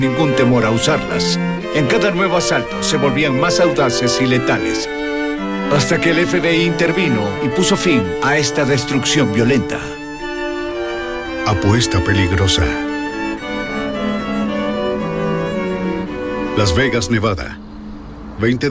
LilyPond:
<<
  \new Staff \with { instrumentName = "violin" } { \time 4/4 \tempo 4 = 112 c''4 f''2 dis''4 | d''4 dis''4 c''4 d''4 | e''8 g''8 fis''4 e''2 | fis''2 e''4 fis''4~ |
fis''2~ fis''16 a''4.~ a''16 | g''2 a''4 fis''8 g''8 | a''4 fis''4 e''4 d''4 | cis''2 b'2 | }
  \new Staff \with { instrumentName = "violin" } { \time 4/4 g'4 c''4 a'8 ais'8 c''4 | ais'2 c''4 g'4~ | g'8 a'4. b'4 a'4~ | a'1~ |
a'2. d''4~ | d''4 c''8 ais'8 a'2~ | a'4 d''4. cis''4 b'8~ | b'4 ais'4 fis'2 | }
  \new Staff \with { instrumentName = "viola" } { \time 4/4 dis'8 d'8 c'2 f'4~ | f'4 g'4 f'2 | e'4 d'4. cis'16 b16 cis'4 | d'2~ d'8 cis'8 d'4~ |
d'2. f'4~ | f'4 e'2 d'4~ | d'8 e'8 d'8 cis'8 b8 cis'8 d'8 fis'8 | g'4 fis'8 e'8 d'2 | }
  \new Staff \with { instrumentName = "cello" } { \time 4/4 c'8 ais8 a8 g8 f4 a4 | ais4 g4 a4 b4 | cis'4 d'4 g4 a4 | d8 e8 fis8 d8 a4 d4~ |
d2. d'4 | ais8 b8 c'4 cis'4 d'4~ | d'8 cis'8 b8 a8 gis8 ais8 b4 | e4 fis4 b2 | }
>>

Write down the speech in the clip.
ningún temor a usarlas. En cada nuevo asalto se volvían más audaces y letales. Hasta que el FBI intervino y puso fin a esta destrucción violenta. Apuesta peligrosa. Las Vegas, Nevada. 20